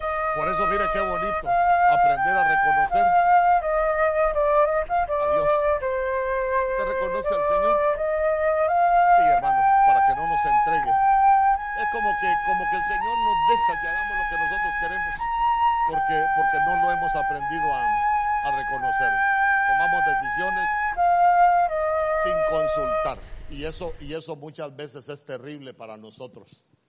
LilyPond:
\new Staff \with { instrumentName = "flute" } { \time 4/4 \tempo 4 = 83 dis''2 f''4 g''4 | f''4 dis''4 d''8 dis''16 f''16 d''4 | c''2 d''4 dis''4 | f''4 g''4 gis''4 g''4 |
gis''2 ais''4 gis''4~ | gis''4 ais''4 g''2 | gis''2 g''2 | gis''4 f''4 dis''2 | }